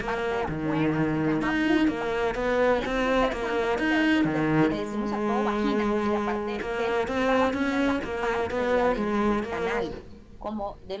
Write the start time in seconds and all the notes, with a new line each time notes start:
0.00 A#3
0.48 D#3
1.41 D#4
1.87 A#3
2.34 B3
2.85 C4
3.32 A#3
3.78 D#4
4.24 D#3
4.70 G#3
6.60 A#3
7.07 C4
7.53 C#4
8.04 A#3
8.50 B3
8.96 G#3
9.43 A#3